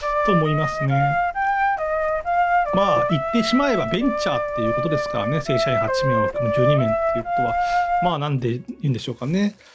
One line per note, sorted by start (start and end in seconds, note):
0.01 0.43 D5
0.43 0.88 D#5
0.89 1.33 F5
1.34 1.77 G5
1.77 2.22 D#5
2.24 2.65 F5
2.65 3.08 D5
3.08 3.97 E5
4.00 5.44 D5
5.45 5.87 E5
5.87 6.31 C5
6.34 6.77 D5
6.77 7.22 E5
7.24 8.12 F5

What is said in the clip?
と思いますね。まあ、言ってしまえばベンチャーっていうことですからね。正社員8名を含む12名っていうことは。まあ、なんでいいんでしょうかね。